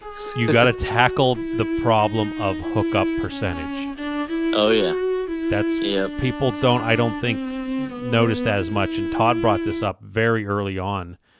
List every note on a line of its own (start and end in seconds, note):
0.01 0.66 G#4
0.66 1.32 F#4
1.35 1.97 E4
1.97 2.63 D#4
2.63 3.28 E4
3.28 3.94 C#4
3.97 4.28 D4
4.28 4.61 E4
4.65 5.27 F#4
5.27 5.93 E4
5.96 7.23 D4
7.23 7.89 C4
7.89 8.55 B3
8.56 9.88 E4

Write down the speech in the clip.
you got to tackle the problem of hookup percentage. Oh yeah, that's yep. people don't. I don't think notice that as much. And Todd brought this up very early on